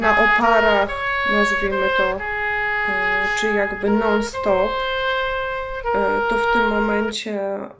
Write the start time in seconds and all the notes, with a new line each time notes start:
0.01 G#4
0.42 A#4
0.88 C#5
1.71 C5
2.19 G#4
3.86 A#4
4.33 C5
5.84 A#4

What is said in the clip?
na oparach, nazwijmy to, y, czy jakby non-stop, E, to w tym momencie